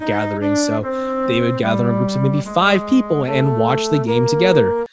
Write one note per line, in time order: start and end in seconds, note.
0.00 0.40 D#4
0.40 0.80 D4
0.82 1.62 C4
1.62 2.43 G3
2.44 3.25 G#3
3.25 4.05 A3
4.05 4.86 A#3